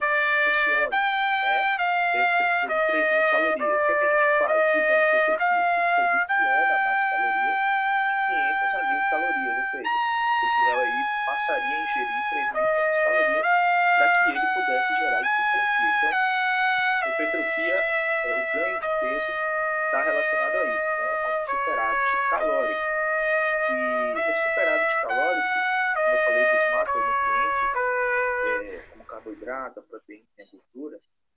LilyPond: \new Staff \with { instrumentName = "trumpet" } { \time 4/4 \tempo 4 = 67 d''4 g''4 f''4 dis''4 | d''4 dis''4 f''4 g''4~ | g''2. ais''4 | gis''2 dis''4 f''4 |
fis''4 gis''4 fis''4 e''4~ | e''4 dis''2. | cis''4 dis''2 e''4 | fis''4 dis''4 cis''4 b'4 | }